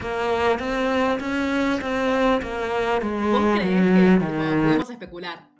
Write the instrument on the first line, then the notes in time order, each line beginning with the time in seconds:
cello
0.01 A#3
0.59 C4
1.19 C#4
1.81 C4
2.42 A#3
3.01 G#3
3.61 F#3
4.20 D#3